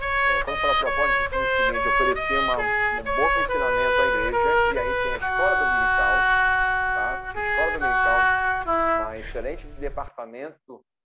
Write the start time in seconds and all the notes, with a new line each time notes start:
0.00 C#5
0.47 D#5
0.85 C#5
1.31 C5
1.72 C#5
2.14 D#5
2.56 G#4
3.05 C#5
3.48 B4
4.32 A#4
4.74 B4
5.21 F#4
7.34 G#4
7.80 F#4
8.65 E4